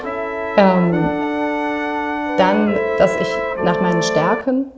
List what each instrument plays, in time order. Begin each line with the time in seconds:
0.00 tuba C#4, trombone E4, horn A4, trumpet E5
0.90 tuba D4, trombone D4, trumpet F#5
2.25 horn B4
2.65 tuba A3, horn C5, trumpet E5
2.71 trombone E4
3.55 tuba F#3, trombone A3, trumpet D5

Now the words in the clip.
Ähm, dann, dass ich nach meinen Stärken